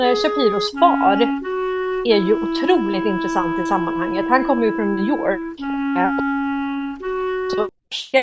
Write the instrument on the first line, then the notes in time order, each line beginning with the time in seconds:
clarinet
0.00 G#4
0.72 C#4
1.40 F#4
2.07 E4
5.58 C#4
7.00 F#4